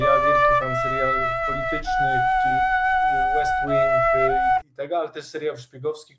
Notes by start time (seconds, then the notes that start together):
0.00 D5
0.60 E5
1.84 F#5
3.67 E5
4.28 F#5